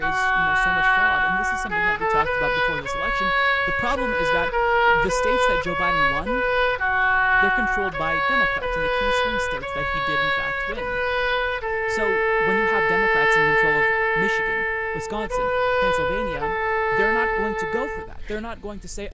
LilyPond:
\new Staff \with { instrumentName = "oboe" } { \time 4/4 \tempo 4 = 106 fis'2. gis'8 a'8 | b'4 cis''2 b'4 | ais'4 b'4 cis''4 b'4 | fis'2 cis''4~ cis''16 b'8.~ |
b'4 cis''2 b'4~ | b'8 a'2.~ a'8~ | a'2. b'4~ | b'4 a'2. | }